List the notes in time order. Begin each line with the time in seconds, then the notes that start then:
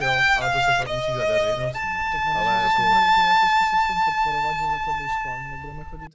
0.00 G5
0.41 F5
0.86 D#5
1.73 A5